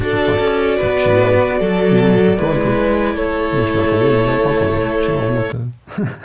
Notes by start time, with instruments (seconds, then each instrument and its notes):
0.00 cello D4, viola F#4, violin A4 D5
0.38 cello C#4
0.76 cello B3, violin B4
1.59 cello F#3, violin A4
2.37 cello G#3, viola E4, violin B4
3.14 cello A3, violin A4 C#5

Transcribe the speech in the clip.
să fac să și iau nici nu mai știu, probabil că nu știu dacă unul, dar pe acolo, ceva, o notă.